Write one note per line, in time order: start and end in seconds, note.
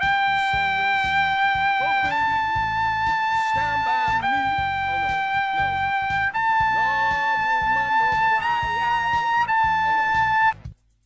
0.00 2.10 G5
2.10 4.21 A5
4.22 6.32 G5
6.33 8.41 A5
8.41 9.46 A#5
9.47 10.53 A5